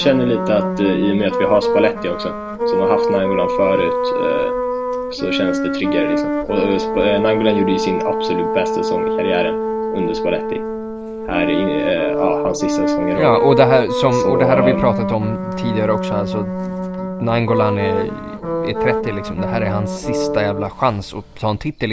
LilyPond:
\new Staff \with { instrumentName = "bassoon" } { \time 4/4 \tempo 4 = 93 fis2 b8 ais8 gis4 | ais4 b2. | cis'4 d'4 a2~ | a1~ |
a4. d'4 d4 d'8~ | d'8 ais4 b4 g4 fis8~ | fis2. b8 a8 | gis8 e8 a8 gis8 fis4 d4 | }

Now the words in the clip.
känner lite att eh, i och med att vi har Spalletti också, som har haft Nangolan förut, eh, så känns det tryggare liksom. Och eh, eh Nangolan gjorde ju sin absolut bästa säsong i karriären under Spalletti. Här i, eh, ja, hans sista säsong i Ja, och det här, som, Så, och det här har vi pratat om tidigare också. Alltså, Nangolan är, är 30 liksom. Det här är hans sista jävla chans att ta en titel